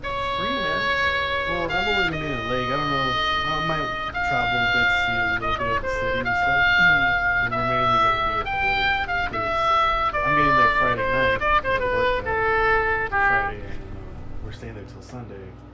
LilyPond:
\new Staff \with { instrumentName = "oboe" } { \time 4/4 \tempo 4 = 142 cis''1 | f''4 dis''2.~ | dis''4.~ dis''16 f''2~ f''16~ | f''8. dis''8 cis''8 c''4 f''4~ f''16~ |
f''4.~ f''16 e''2~ e''16 | g''4. f''8 e''2 | d''2 c''4 d''8 c''8 | b'4 a'2 g'4 | }